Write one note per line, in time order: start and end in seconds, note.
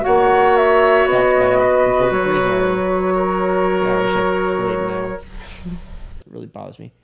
0.00 5.17 F#4
0.00 1.58 C#5
0.00 0.56 F#5
0.06 1.05 A#3
0.56 1.08 E5
1.05 2.09 B3
1.05 2.11 D#5
1.58 3.13 B4
2.10 5.20 F#3
2.10 5.22 C#5
3.15 5.22 A#4